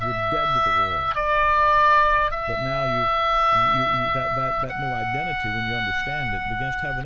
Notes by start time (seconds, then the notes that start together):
0.00 E5
1.14 D5
2.30 E5
4.68 F#5